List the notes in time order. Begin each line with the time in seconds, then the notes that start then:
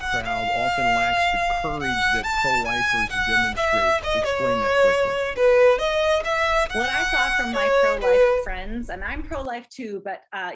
0.00 F#5
0.25 F5
1.79 F#5
2.23 A5
2.64 G#5
3.09 F#5
3.56 E5
4.03 D#5
4.24 C#5
5.36 B4
5.78 D#5
6.24 E5
6.69 F#5
7.53 C#5
8.01 B4